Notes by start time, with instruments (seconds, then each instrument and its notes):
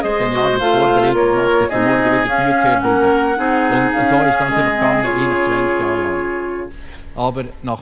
0.00 bassoon G#3, clarinet G#4, oboe C5, flute D#5
0.31 clarinet F#4
0.59 bassoon A3, clarinet F4, flute F5
1.13 bassoon A#3, oboe A#4, flute C#5
1.68 bassoon C4, clarinet D#4, oboe G#4, flute D#5
2.25 bassoon C#4, clarinet C#4, flute F5
2.80 bassoon A#3, oboe A#4, flute F#5
3.35 bassoon C4, clarinet D#4, oboe G#4
3.92 bassoon C#4, flute F5
4.21 clarinet C#4
4.49 bassoon G#3, flute D#5
4.74 clarinet C4
5.03 bassoon C#3, clarinet F4, flute C#5